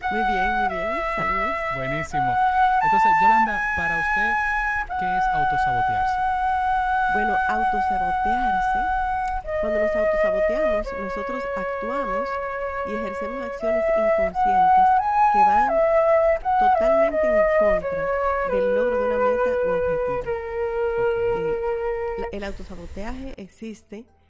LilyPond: \new Staff \with { instrumentName = "flute" } { \time 4/4 \tempo 4 = 86 fis''4 e''2 fis''4 | a''4 gis''2 fis''4~ | fis''1~ | fis''4. dis''2 cis''8~ |
cis''2.~ cis''8 e''8~ | e''8 fis''4 gis''4 e''4 fis''8 | e''8 dis''4 cis''4 b'4.~ | b'4 ais'2. | }